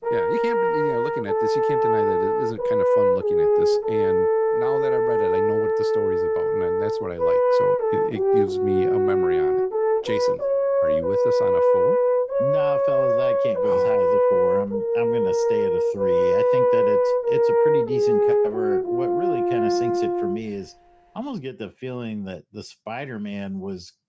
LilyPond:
\new Staff \with { instrumentName = "horn" } { \time 4/4 \tempo 4 = 94 ais'2 a'2 | b'4 gis'4 a'2~ | a'2.~ a'16 b'8.~ | b'16 a'8 g'8 fis'2 a'8 b'16~ |
b'16 cis''4 b'2 cis''8.~ | cis''4~ cis''16 b'4.~ b'16 ais'4~ | ais'4 b'2 ais'4 | gis'4 fis'8 f'2~ f'8 | }